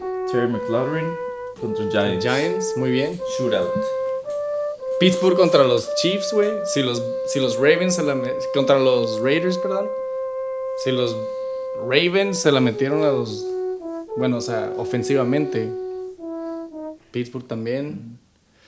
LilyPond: \new Staff \with { instrumentName = "horn" } { \time 4/4 \tempo 4 = 113 fis'4 b'2 a'4~ | a'2 c''2 | d''4 c''2 d''4~ | d''4 c''2.~ |
c''1~ | c''2. b'8 a'8 | gis'4 fis'4 e'8 a'8 fis'4~ | fis'2~ fis'8 e'4 dis'8 | }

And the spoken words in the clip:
Terry McLaurin contra Giants. Giants, muy bien. Shootout. Pittsburgh contra los Chiefs, güey. Si los, si los Ravens se la contra los Raiders, perdón. Si los Ravens se la metieron a los bueno, o sea, ofensivamente. Pittsburgh también.